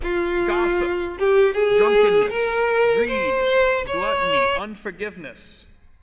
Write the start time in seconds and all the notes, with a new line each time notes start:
0.02 F4
1.18 G4
1.54 G#4
2.29 A#4
3.07 C5
3.86 C#5